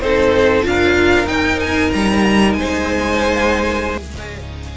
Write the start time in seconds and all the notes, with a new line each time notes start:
0.00 C4 D#4 A4 C5
0.62 D4 F4 A#4 F5
1.26 D#4 G5
1.59 G#5
1.92 G3 A#5
2.53 G#3 C5 G#5